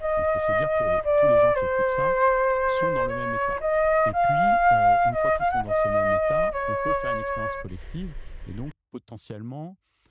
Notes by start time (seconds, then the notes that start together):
0.00 D#5
1.04 D5
1.55 C5
3.08 C#5
3.60 D#5
4.12 F5
5.12 D#5
5.38 F5
5.49 F#5
5.67 D#5
6.52 C#5